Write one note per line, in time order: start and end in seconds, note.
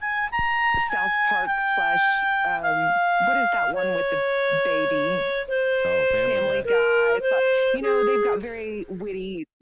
0.00 0.29 G#5
0.31 0.89 A#5
0.89 1.46 G#5
1.46 2.61 G5
2.61 3.74 F5
3.74 5.47 C#5
5.48 6.63 C5
6.64 7.20 A#4
7.20 7.78 C5
7.81 8.39 G#4